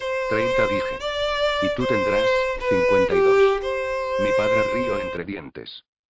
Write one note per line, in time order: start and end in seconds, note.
0.00 0.99 C5
0.99 1.77 D5
1.80 2.58 C5
2.60 3.09 B4
3.09 3.61 G4
3.62 5.17 C5